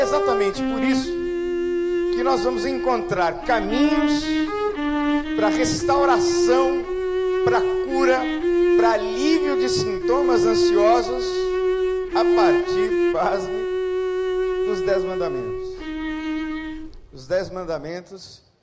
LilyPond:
\new Staff \with { instrumentName = "viola" } { \time 4/4 \tempo 4 = 114 g'4 c'4 f'2~ | f'2~ f'8 dis'8 d'4 | dis'8 gis'8 d'4 dis'4 f'4~ | f'4 fis'2 f'8 dis'8 |
f'4 fis'2 f'4~ | f'4 fis'2 f'4 | fis'8 f'8 fis'2.~ | fis'2 dis'2 | }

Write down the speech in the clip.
exatamente por isso que nós vamos encontrar caminhos para restauração, para cura, para alívio de sintomas ansiosos a partir, pasme, dos dez mandamentos. Os dez mandamentos,